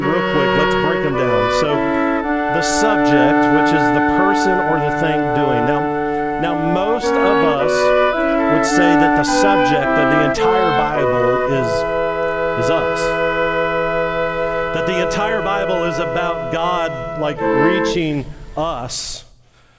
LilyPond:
<<
  \new Staff \with { instrumentName = "flute" } { \time 4/4 \tempo 4 = 107 cis''2 d''4 e''4 | fis''1~ | fis''1~ | fis''4. d''4 e''4 fis''8~ |
fis''8 g''4 e''4 fis''4 dis''8~ | dis''8 e''2.~ e''8~ | e''1~ | e''2. c''4 | }
  \new Staff \with { instrumentName = "oboe" } { \time 4/4 ais'2 b'4 a'4~ | a'1~ | a'1~ | a'8 cis''4 b'4. a'4~ |
a'8 b'4 g'4 c''4 b'8~ | b'1~ | b'1~ | b'2. a'4 | }
  \new Staff \with { instrumentName = "clarinet" } { \time 4/4 fis'2. e'4 | d'1~ | d'1~ | d'8 cis'4 fis'4 e'4 d'8~ |
d'4. e'4 a'4 fis'8~ | fis'8 gis'2.~ gis'8~ | gis'1~ | gis'2. e'4 | }
  \new Staff \with { instrumentName = "bassoon" } { \time 4/4 fis2 b4 cis'4 | d'1 | d2.~ d8 d'8~ | d'8 ais4 b4 cis'4 d'8~ |
d'8 b4 c'4 a4 b8~ | b8 e2.~ e8~ | e1~ | e2. a4 | }
>>